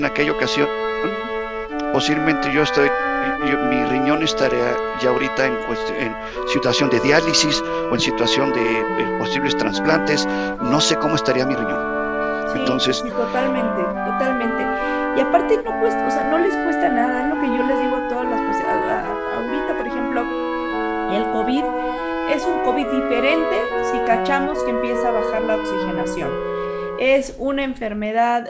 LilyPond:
<<
  \new Staff \with { instrumentName = "flute" } { \time 4/4 \tempo 4 = 71 e''2 fis''4 g''4 | fis''4 e''2~ e''8 d''8~ | d''4. cis''4 a'4 b'8~ | b'8 cis''4 d''2 b'8 |
c''8 d''2 g''4 fis''8~ | fis''8 gis''4 a''4 gis''4.~ | gis''8 fis''4. gis''8 fis''8 e''4 | fis''4 dis''4 b'4 cis''4 | }
  \new Staff \with { instrumentName = "oboe" } { \time 4/4 cis''2 d''2~ | d''4 cis''2~ cis''8 b'8~ | b'4. a'2 g'8 | fis'8 e'4 fis'2 d'8~ |
d'8 g'2 a'4.~ | a'8 b'4 a'4 b'4 cis''8~ | cis''4. b'4. cis''4~ | cis''4 b'2. | }
  \new Staff \with { instrumentName = "clarinet" } { \time 4/4 a'2. b'4 | a'2.~ a'8 fis'8~ | fis'8 e'2~ e'8 d'4~ | d'8 a2. g8 |
a8 b8 c'8 d'4 a4 d'8~ | d'4. e'8 fis'8 gis'8 fis'8 e'8~ | e'4. dis'8 e'8 fis'8 gis'4 | fis'2 dis'4 gis'4 | }
  \new Staff \with { instrumentName = "bassoon" } { \time 4/4 a2 d'8 cis'8 b8 cis'8 | d'4 a2~ a8 b8 | a8 gis8 e8 a4 fis4 g8~ | g8 a4 d2 g8~ |
g4 a8 b4 cis'4 d'8~ | d'8 b4 cis'8 dis'8 e'8 dis'8 cis'8 | b8 a4 b8 e'8 dis'8 cis'8 b8 | ais8 fis8 b8 ais8 gis8 fis8 f4 | }
>>